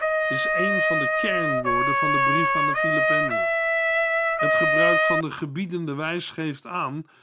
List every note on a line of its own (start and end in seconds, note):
0.00 1.64 D#5
1.64 2.74 C#5
2.74 3.29 D#5
3.30 4.38 E5
4.38 5.21 D#5